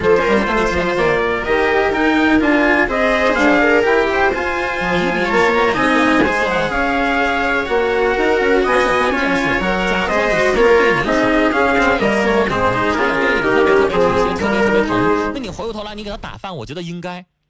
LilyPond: <<
  \new Staff \with { instrumentName = "trumpet" } { \time 4/4 \tempo 4 = 125 c''2 d''4 dis''4 | g''4 gis''4 dis''4 f''4 | g''4 gis''2 a''8 ais''8 | gis''4. fis''8 f''2 |
fis''2 gis''2 | fis''4 dis''4 cis''4 dis''4 | f''4 dis''8 cis''8 c''4 ais'4~ | ais'4 gis'4 ais'4 c''4 | }
  \new Staff \with { instrumentName = "viola" } { \time 4/4 a'8 ais'8 c''4. ais'4.~ | ais'2 c''4. ais'8~ | ais'8 c''2~ c''8 cis''4 | dis''4 c''4 cis''2~ |
cis''4 ais'4 dis''4 cis''4~ | cis''4 c''4 ais'4 gis'4~ | gis'4 ais'4 gis'2 | g'4 gis'4 ais'4 gis'4 | }
  \new Staff \with { instrumentName = "cello" } { \time 4/4 f'2. g'4 | dis'4 f'4 gis'2 | g'4 f'2. | dis'4 gis'2. |
fis'2. f'4 | ais'4 gis'8 fis'8 f'4 dis'4 | cis'8 c'8 ais4 c'8 dis'8 f'4 | dis'8 cis'8 c'4 ais8 dis'4. | }
  \new Staff \with { instrumentName = "bassoon" } { \time 4/4 f8 g8 a8 f8 ais4 dis4 | dis'4 d'4 c'4 d'4 | e'4 f'4 f4 ais4 | c'4 gis4 cis'2 |
ais4 dis'8 cis'8 b4 cis'4 | fis4 gis4 ais4 c'4 | cis'4 g4 gis4 cis4 | dis4 f4 g4 gis4 | }
>>